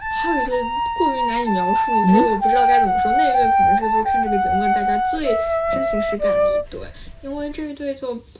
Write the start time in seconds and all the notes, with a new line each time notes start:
0.00 A5
0.50 A#5
1.45 A5
2.40 G5
2.85 F#5
3.32 G5
3.80 A5
4.04 G5
4.24 F#5
5.23 E5
6.19 D5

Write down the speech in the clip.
还有一对过于难以描述，以及我不知道该怎么说。那一对可能是就是看这个节目大家最真情实感的一对，因为这一对就